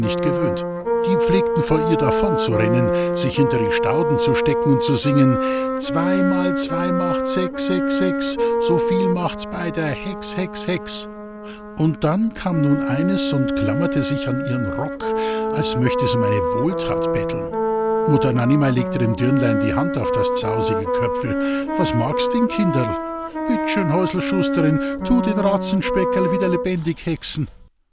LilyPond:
\new Staff \with { instrumentName = "bassoon" } { \time 4/4 \tempo 4 = 72 f4 ais4 a4 f4 | ais2 c'4 cis'4 | c'4 cis'4 ais4 gis4~ | gis2. cis'4~ |
cis'2 a4 b4 | e4 a4 gis8 fis8 cis'4 | b8 a8 b8 cis'8 dis'8 b8 e'4 | dis'4 cis'4 fis4 b4 | }